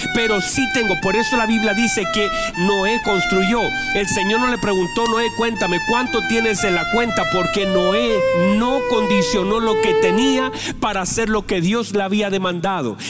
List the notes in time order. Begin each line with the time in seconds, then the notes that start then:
0.00 F#5
0.54 G5
1.01 A5
1.50 G5
2.02 E5
2.53 A5
3.03 F5
3.56 G5
4.03 A5
4.55 A#5
5.55 A5
6.05 G5
6.57 F5
7.07 E5
7.58 D5
8.07 C5
8.61 B4
9.58 A4